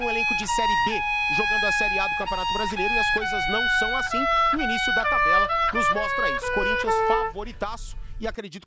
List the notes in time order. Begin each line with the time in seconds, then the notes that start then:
0.00 G#5
0.47 A#5
0.90 G#5
2.26 A#5
2.75 G#5
3.20 F#5
4.10 E5
4.58 F#5
5.03 D5
5.48 E5
5.74 D5
5.95 C#5
6.41 B4
6.86 A4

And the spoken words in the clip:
um elenco de Série B jogando a Série A do Campeonato Brasileiro e as coisas não são assim. E o início da tabela nos mostra isso. Corinthians favoritaço e acredito